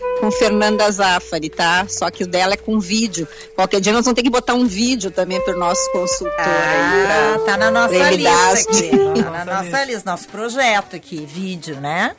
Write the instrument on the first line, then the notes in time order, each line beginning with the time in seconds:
saxophone
0.00 B4
0.86 A4
5.30 C5
6.22 D5
6.63 C5
6.87 G4
7.13 A4
7.54 C5
8.18 A#4
8.63 A4
8.85 G4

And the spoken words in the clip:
com Fernanda Zaffari, tá? Só que o dela é com vídeo. Qualquer dia nós vamos ter que botar um vídeo também pro nosso consultor aí. Pra, Ah, tá na nossa lista as aqui. Tá na nossa lista, nosso projeto aqui, vídeo, né?